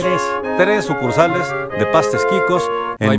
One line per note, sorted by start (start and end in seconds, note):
0.00 0.41 C#4
0.00 0.43 F4
0.00 1.26 G#4
0.00 0.43 C#5
0.41 0.84 C4
0.41 0.84 D#4
0.41 0.85 G#5
0.84 1.05 C#4
0.84 1.27 C#4
0.84 1.69 F5
1.05 1.26 D#4
1.26 1.70 C#3
1.26 1.48 F4
1.26 1.69 C#5
1.48 1.70 G4
1.69 2.14 G#3
1.69 2.13 G#4
1.69 2.55 C5
1.69 2.11 D#5
2.12 2.53 A3
2.12 2.97 F4
2.12 2.54 F5
2.53 2.95 A#3
2.53 2.97 A#4
2.53 2.97 C#5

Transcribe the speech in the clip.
Tres. Tres sucursales de pastes quicos en No.